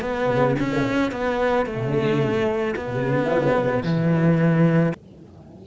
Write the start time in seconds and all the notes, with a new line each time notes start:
0.00 B3
0.60 C#4
1.11 B3
1.66 A3
2.76 B3
3.83 E3